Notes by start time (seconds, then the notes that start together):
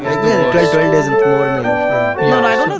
0.00 C#4 E4 A4 A5
0.27 B3 B4
0.54 A3 D5
0.84 G3
1.07 A3 A4 C#5
1.21 F#5
1.62 B3 D4 D5 G5
1.89 E4
2.15 A3 F#4 C5 A5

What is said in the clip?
is Like the yeah, 12, 12 days and more in a year. Yeah. yeah, no, no, I don't so- know.